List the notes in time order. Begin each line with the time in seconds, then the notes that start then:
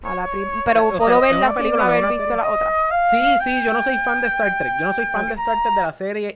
0.04 C#5
0.99 D#5
1.48 D5
2.42 D#5
2.90 F5
3.39 G5
5.36 A#5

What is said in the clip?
A la prim- pero o sea, puedo es verla sin haber visto serie. la otra. Sí, sí, yo no soy fan de Star Trek. Yo no soy fan de Star Trek de la serie.